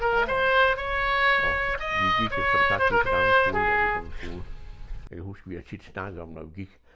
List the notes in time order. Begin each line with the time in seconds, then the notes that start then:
0.00 A#4
0.27 C5
0.77 C#5
1.79 D#5
2.30 C#5
2.78 C5
2.91 A#4
3.05 C5
3.52 G#4